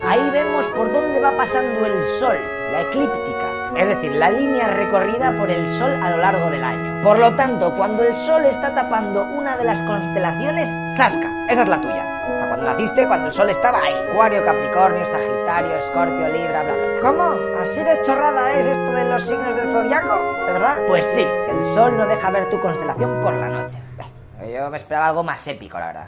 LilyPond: <<
  \new Staff \with { instrumentName = "trumpet" } { \time 4/4 \tempo 4 = 81 cis''4 dis''2 e''4 | fis''4 dis''2 e''4~ | e''2 fis''2~ | fis''4 gis''2.~ |
gis''4 fis''4 e''8 dis''4.~ | dis''4 f''2 dis''4~ | dis''4 gis''4 fis''4 f''4 | dis''4 cis''2 b'4 | }
  \new Staff \with { instrumentName = "horn" } { \time 4/4 a'8 gis'8 fis'4 c''4 cis''4~ | cis''4 b'2.~ | b'1~ | b'1 |
e''4. dis''8 cis''4 c''4~ | c''4 cis''2. | c''2 ais'4 gis'8 ais'8 | c''4 cis''8 b'8 ais'4 fis'4 | }
  \new Staff \with { instrumentName = "trombone" } { \time 4/4 fis'8 e'8 dis'4 gis'2 | fis'4. gis'8 a'4 gis'4~ | gis'2 dis'2~ | dis'4 e'2~ e'8 fis'8 |
e'8 dis'8 cis'8 dis'8 e'8 fis'8 gis'4~ | gis'2 ais'2 | gis'2 cis'8 dis'8 f'8 fis'8 | gis'2 fis'8. e'16 dis'4 | }
  \new Staff \with { instrumentName = "tuba" } { \time 4/4 fis4 b8 ais8 gis4 cis'4 | ais4 b2 e4~ | e2 b2~ | b4 e2 e'8 dis'8 |
cis'8 b8 ais8 c'8 cis'4 gis4~ | gis4 cis'8 c'8 ais8 gis8 g4 | gis4 f4 ais8 c'8 cis'4 | gis8 fis8 e8 cis8 fis4 b,4 | }
>>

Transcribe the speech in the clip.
Ahí vemos por dónde va pasando el Sol, la eclíptica. Es decir, la línea recorrida por el Sol a lo largo del año. Por lo tanto, cuando el Sol está tapando una de las constelaciones, ¡zasca! Esa es la tuya. O sea, cuando naciste, cuando el sol estaba ahí. Acuario, Capricornio, Sagitario, Escorpio, Libra, bla, bla, bla. ¿Cómo? ¿Así de chorrada es esto de los signos del zodiaco? ¿De verdad? Pues sí, que el sol no deja ver tu constelación por la noche. Yo me esperaba algo más épico, la verdad.